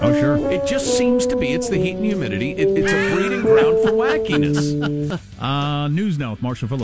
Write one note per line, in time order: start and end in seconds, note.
0.00 0.41 D4
0.42 0.85 C#4
0.86 1.71 B3
1.73 2.57 F#3
2.57 3.42 G3
3.43 4.29 A3
4.29 5.10 D3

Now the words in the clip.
Oh, sure. It just seems to be. It's the heat and humidity. It, it's a breeding ground for wackiness. Uh, news now with Marshall Phillips.